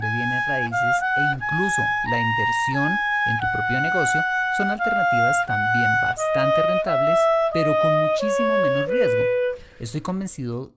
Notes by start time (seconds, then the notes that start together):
0.00 G#5
0.71 F5
1.00 F#5
1.39 G#5
2.06 A#5
2.73 G#5
3.40 F#5
4.78 F5
5.46 F#5
6.16 D#5
6.85 E5
7.51 D#5
8.18 C#5
8.87 B4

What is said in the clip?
de bienes raíces e incluso la inversión en tu propio negocio son alternativas también bastante rentables, pero con muchísimo menos riesgo. Estoy convencido